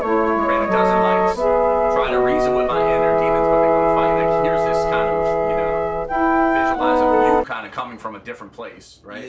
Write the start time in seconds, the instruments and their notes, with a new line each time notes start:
0.00 bassoon A3, saxophone E4, flute C#5
0.35 bassoon G#3
0.65 bassoon F#3, saxophone A4, flute D#5
1.34 bassoon B3, saxophone G#4, flute B4 E5
2.05 bassoon B2, saxophone F#4, flute D#5
2.69 bassoon E3, saxophone G#4, flute E5
6.07 saxophone E4, bassoon E4, flute G5
6.74 bassoon B3, saxophone D#4, flute F#5
7.09 flute A4